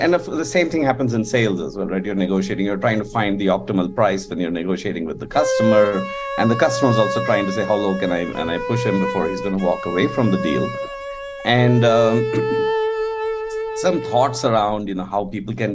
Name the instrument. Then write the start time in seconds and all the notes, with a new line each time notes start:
violin
0.00 G#4
5.33 C5
5.92 C#5
8.33 B4
9.58 C#5
11.53 A4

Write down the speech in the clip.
and the same thing happens in sales as well right? You're negotiating you're trying to find the optimal price when you're negotiating with the customer and the customer is also trying to say how low can i and i push him before he's going to walk away from the deal and um, some thoughts around you know how people can